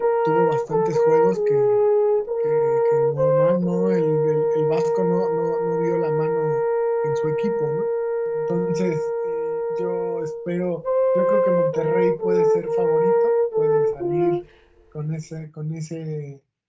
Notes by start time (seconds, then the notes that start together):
0.00 A#4
0.70 A4
0.91 A#4
1.34 G#4
2.27 A#4
3.16 C5
3.62 A#4
10.83 C5
11.73 A#4
12.19 A4
12.62 A#4
13.52 A4
14.00 F4